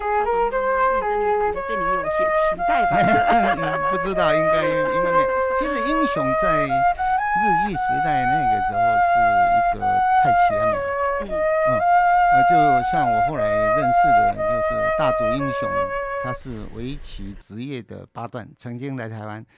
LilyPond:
\new Staff \with { instrumentName = "flute" } { \time 4/4 \tempo 4 = 117 gis'8 ais'8 c''4 gis'4 cis''4 | dis''4 f''2 cis''4 | dis''4 c''2 cis''4 | dis''4 f''8 fis''8 gis''4 fis''4~ |
fis''4 f''2 fis''4 | f''8 dis''8 cis''4 dis''4 f''4~ | f''4 fis''8 f''8 dis''4 f''4 | dis''2 cis''2 | }